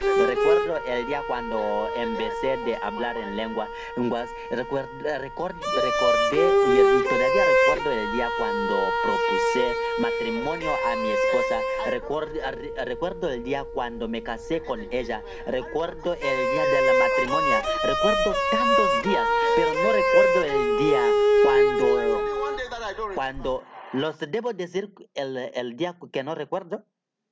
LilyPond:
\new Staff \with { instrumentName = "violin" } { \time 4/4 \tempo 4 = 85 g'8 gis'8 ais'2.~ | ais'1 | d''4 g'4 c''4 ais'4~ | ais'2. c''4~ |
c''4 ais'2.~ | ais'2. c''4~ | c''8 cis''8 dis''4 cis''4 ais'4 | c''4 gis'2. | }